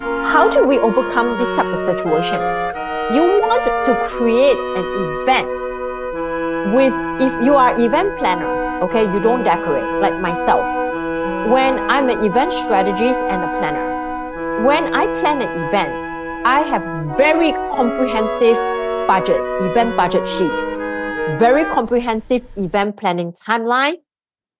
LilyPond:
<<
  \new Staff \with { instrumentName = "flute" } { \time 4/4 \tempo 4 = 88 ais'4 cis''4. dis''8 f''4 | fis''4 f''4 dis''2~ | dis''4 gis''2. | fis''4 gis''2 fis''4 |
gis''2 fis''2~ | fis''4 gis''2.~ | gis''4 fis''4 e''4 fis''8 e''8 | dis''4 cis''4 b'4 ais'4 | }
  \new Staff \with { instrumentName = "oboe" } { \time 4/4 f'4 ais'2 c''8 d''8 | dis''4 d''4 dis''2 | b'1~ | b'1~ |
b'1~ | b'1~ | b'2 cis''2~ | cis''8 b'4 ais'4 gis'4 g'8 | }
  \new Staff \with { instrumentName = "clarinet" } { \time 4/4 cis'4 f'4 fis'4 gis'4 | ais'4. gis'8 fis'2~ | fis'4 e'2. | dis'4 e'2~ e'8 dis'8 |
e'2 dis'2~ | dis'4 e'2.~ | e'4 fis'4 gis'4 fis'4~ | fis'4.~ fis'16 e'16 dis'2 | }
  \new Staff \with { instrumentName = "bassoon" } { \time 4/4 ais4. gis8 fis4 f4 | dis4 ais4 b2~ | b4 e2. | b4 e8 fis8 gis8 e8 b4 |
e8 fis8 gis8 a8 b2~ | b4 e2. | e'4 dis'4 cis'8 b8 ais4 | b4 fis4 gis4 dis4 | }
>>